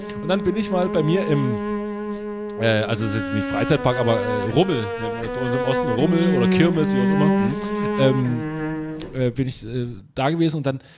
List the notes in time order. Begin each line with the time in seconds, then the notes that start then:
0.00 G#3
3.00 C#4
3.75 B3
4.49 A#3
5.24 B3
5.98 F#3
6.77 G3
7.49 G#3
8.26 D#3